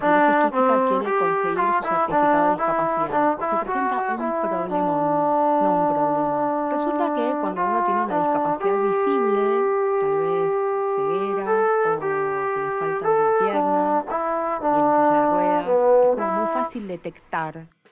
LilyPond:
\new Staff \with { instrumentName = "trombone" } { \time 4/4 \tempo 4 = 115 d'4 c'4 g'4 f'8 e'8 | d'4 e'4 d'8 e'8 fis'4 | e'4 d'2.~ | d'2~ d'8 f'4 d'8~ |
d'8 g'2.~ g'8~ | g'2 a'4 g'4~ | g'4 a'4 d'4 e'4 | d'2 b4 e'4 | }